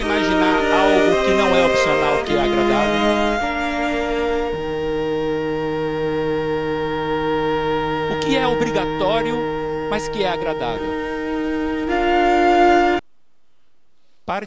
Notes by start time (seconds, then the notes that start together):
0.00 D#4 G4 A#4 D#5
0.58 D4
1.10 C4 C5
1.70 A#3
2.24 G#3 F4 D#5 F5
2.79 D#4
3.39 A#3 D4 A#4
4.52 D#3 D#4 G5
10.78 D#4
11.87 D4 F4 F5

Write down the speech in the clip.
imaginar algo que não é opcional, que é agradável? O que é obrigatório, mas que é agradável? Pare